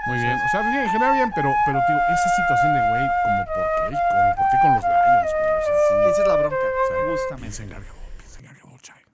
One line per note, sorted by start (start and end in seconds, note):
0.00 0.85 G#5
0.85 1.28 A5
1.31 1.73 G#5
1.73 3.46 F5
3.46 3.89 D#5
3.91 4.35 F5
4.36 4.80 G5
4.82 5.22 F5
5.22 5.65 D#5
5.65 6.50 D5
6.50 7.37 C5